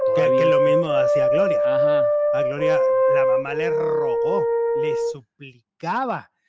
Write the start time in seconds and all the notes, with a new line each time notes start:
0.00 C5
0.86 D5
2.58 C5
3.47 A#4